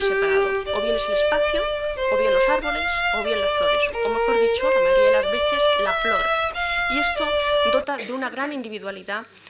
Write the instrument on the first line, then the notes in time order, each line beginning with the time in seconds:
violin
0.00 G4
0.66 D5
1.96 C5
2.62 F5
3.24 D5
3.93 A#4
4.58 C5
5.23 D5
5.86 E5
6.54 F5
7.15 D5